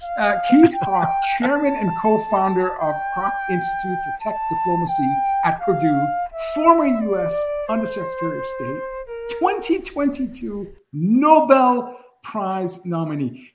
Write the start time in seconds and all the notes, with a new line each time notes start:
0.00 F5
0.70 G5
1.41 A5
2.78 G5
4.19 A5
4.87 G5
5.58 F5
6.31 E5
7.00 D5
7.67 C5
9.06 A#4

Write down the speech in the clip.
Uh, Keith Krach, chairman and co-founder of Krach Institute for Tech Diplomacy at Purdue, former U.S. Undersecretary of State, 2022 Nobel Prize nominee.